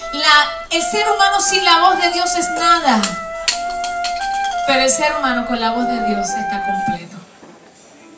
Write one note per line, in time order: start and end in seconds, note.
0.00 0.68 E5
0.71 1.40 F5
1.40 2.10 G5
2.10 2.78 F5
2.78 3.48 E5
3.50 4.19 F5
4.19 4.52 G5
4.52 4.86 F5
4.88 5.58 E5
5.60 6.26 F5
6.26 6.96 G5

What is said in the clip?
El ser humano sin la voz de Dios es nada. Pero el ser humano con la voz de Dios está completo.